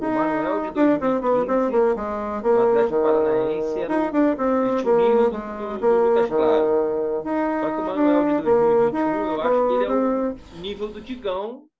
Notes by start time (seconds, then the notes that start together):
0.00 D#4
0.75 D4
1.00 C4
1.20 B3
1.47 C4
1.71 A#3
1.95 G#3
2.42 A#3
2.88 D#3
3.88 D#4
4.11 D4
4.37 C4
4.84 A#3
5.31 G#3
5.80 A#3
6.29 D#3
7.23 D#4
7.94 D4
8.44 A#3
8.91 D#4
9.41 B3
9.86 C4